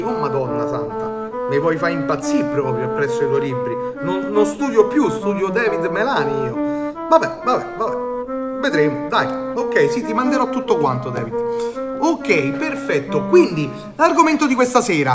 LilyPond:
\new Staff \with { instrumentName = "bassoon" } { \time 4/4 \tempo 4 = 138 a4 d4 a4 b4 | cis'4 d'4 a4 ais4 | b4 cis'4 d'8 cis'8 b8 a8 | g8 fis8 e4 a4 d'4 |
e'4 f'4 b4 c'4 | d'4 c'4 ais4 dis'8 d'8 | c'8 ais8 gis4 ais4 c'4 | cis'2 g4 gis4 | }